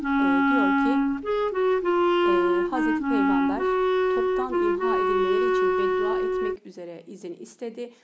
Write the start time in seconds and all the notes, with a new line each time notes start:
0.00 C#4
1.22 G#4
1.51 F#4
1.81 F4
2.70 D#4
2.99 C#4
3.56 F#4
4.49 F4
4.77 F#4